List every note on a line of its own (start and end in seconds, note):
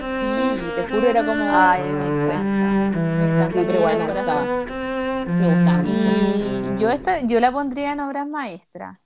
0.00 0.58 C4
0.59 0.88 A#3
0.89 1.16 C4
1.16 1.74 D4
1.76 2.34 D3
2.34 2.93 G3
2.94 3.50 E3
3.50 4.09 A3
4.09 4.67 B3
4.68 5.26 C4
5.26 5.84 F3
5.84 6.40 G3
6.40 6.98 C3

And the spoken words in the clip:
Sí, te juro, era como. Ay, no me sé. encanta. Me encanta, Sí, me pero igual me corazón. gustaba. Me gustaba mucho. Y yo esta, yo la pondría en obras maestras.